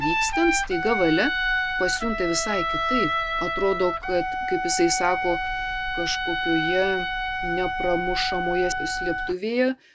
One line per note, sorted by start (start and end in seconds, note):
0.00 0.32 A5
0.32 0.65 G5
0.69 2.00 F#5
2.00 4.00 E5
4.02 9.33 F#5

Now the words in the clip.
vykstant, staiga valia pasiunta visai kitaip. Atrodo, kad, kaip jisai sako, kažkokioje nepramušamoje slėptuvėje